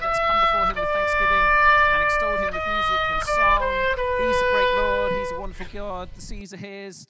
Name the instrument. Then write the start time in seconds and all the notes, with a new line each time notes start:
oboe
0.00 E5
0.75 D5
2.52 D#5
3.26 D5
3.60 C5
3.97 B4